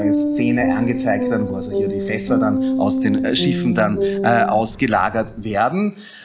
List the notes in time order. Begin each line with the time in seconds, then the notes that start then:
0.00 D4
0.60 C4
1.16 B3
1.70 G3
2.27 C4
3.37 F3
3.95 G3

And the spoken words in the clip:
eine Szene angezeigt, wo also hier die Fässer dann aus den Schiffen dann ausgelagert werden.